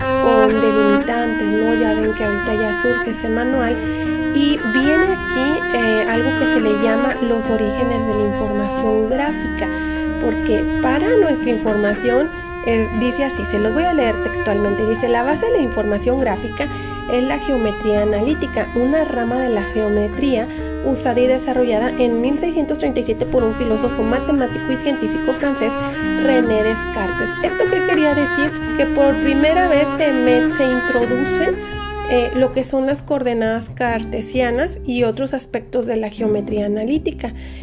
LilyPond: \new Staff \with { instrumentName = "cello" } { \time 4/4 \tempo 4 = 59 c'8 cis'8 dis'4 f'4 dis'4~ | dis'8 f'16 fis'16 f'4 dis'8 cis'8 c'4~ | c'4 dis'2~ dis'8 f'16 fis'16 | f'1 |
gis'2 f'2 | dis'2. cis'4 | dis'4 cis'8 dis'8 f'4 fis'8 f'8 | dis'4 cis'8 dis'8 f'8 fis'8 gis'4 | }